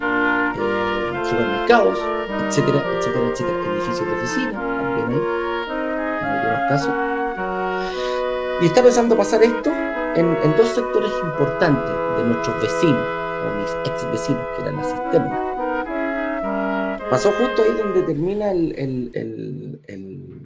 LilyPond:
<<
  \new Staff \with { instrumentName = "flute" } { \time 4/4 \tempo 4 = 106 ais'4 d''4 f''4 d''4 | dis''4 d''8 c''2~ c''8 | ais'4 cis''4 dis''4 f''4 | fis''2 dis''2 |
b'4 e''2 dis''4 | e''1~ | e''2 fis''2 | e''2 dis''2 | }
  \new Staff \with { instrumentName = "oboe" } { \time 4/4 f'4 ais'4 c''4 ais'4~ | ais'2. a'4 | f'4 ais'4. gis'4. | fis'4 ais'4 b'2~ |
b'8 ais'8 gis'4 cis''4 b'4~ | b'1~ | b'2.~ b'8 ais'8 | gis'4 ais'4 c''2 | }
  \new Staff \with { instrumentName = "clarinet" } { \time 4/4 d'4 f'2. | dis'8 f'8 g'4 f'4. dis'8 | cis'4 f'4 dis'4 cis'4~ | cis'4 fis'2. |
dis'4 e'8 dis'8 fis'2 | gis'1~ | gis'2 dis'8 e'8 fis'8 dis'8 | e'8 dis'8 cis'4 gis'2 | }
  \new Staff \with { instrumentName = "bassoon" } { \time 4/4 ais,4 ais4 a4 ais8 a8 | g4 f8 dis8 f2 | ais,4 ais4 c'4 cis'4 | ais4 fis4 b2 |
gis4 cis'8 b8 ais4 b4 | e1~ | e2 b8 cis'8 dis'8 b8 | cis'4 g4 gis2 | }
>>